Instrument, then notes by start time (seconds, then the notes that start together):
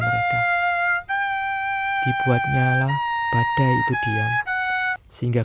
trumpet
0.00 F5
1.08 G5
2.87 A#5
3.92 G#5
4.45 F#5